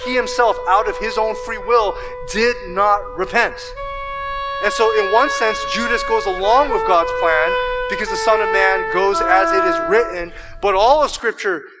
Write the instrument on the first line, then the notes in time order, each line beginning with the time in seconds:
oboe
0.00 B4
3.75 C#5
6.42 B4
6.68 A4
6.96 B4
8.06 A4
9.11 E4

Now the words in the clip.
He himself, out of his own free will, did not repent. And so in one sense, Judas goes along with God's plan because the Son of Man goes as it is written. But all of scripture,